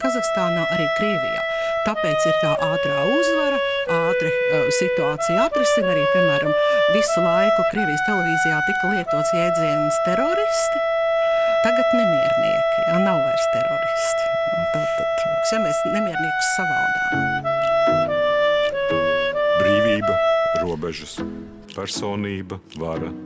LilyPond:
\new Staff \with { instrumentName = "clarinet" } { \time 4/4 \tempo 4 = 93 e''2. dis''4 | cis''2 b'2 | e''8 d''8 cis''4 d''4 e''4 | fis''2 e''2~ |
e''1~ | e''1~ | e''4 fis''2 e''4 | d''4 cis''4 d''4 e''4 | }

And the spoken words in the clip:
Kazahstānā, arī Krievijā. Tāpēc ir tā ātrā uzvara, ātri uh, situācija atrisina. Arī, piemēram, visu laiku Krievijas televīzijā tika lietots jēdziens teroristi. Tagad nemiernieki, ja nav vairs teroristi. Nu, tad, tad, ja mēs nemierniekus savaldām. brīvība, robežas, personība, vara,